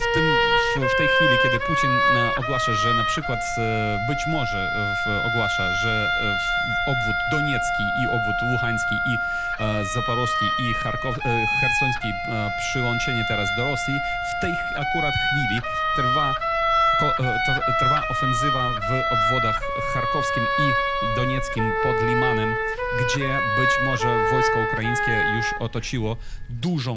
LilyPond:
\new Staff \with { instrumentName = "oboe" } { \time 4/4 \tempo 4 = 75 ais'4 c''4 cis''4 dis''4 | f''1~ | f''1 | dis''2 gis''4 f''4~ |
f''2~ f''8 fis''4 dis''8~ | dis''8 e''4 fis''8 e''8 dis''4 e''8~ | e''8 cis''2~ cis''8 a'4~ | a'8 b'8 cis''4 a'4 gis'4 | }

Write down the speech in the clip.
w, tym, w, w tej chwili, kiedy Putin ogłasza, że na przykład być może ogłasza, że obwód doniecki i obwód łuhański i zaporożski i Charkow, hersoński przyłączenie teraz do Rosji, w tej akurat chwili trwa E, trwa ofensywa w obwodach charkowskim i donieckim pod Limanem, gdzie być może wojsko ukraińskie już otoczyło dużą,